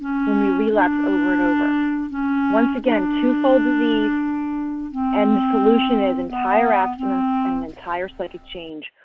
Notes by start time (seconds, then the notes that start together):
0.00 C#4
0.72 D4
2.09 C#4
2.83 D4
4.91 C4
6.27 B3
6.96 C4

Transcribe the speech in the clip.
when we relapse over and over? Once again, twofold disease, and the solution is entire abstinence and an entire psychic change.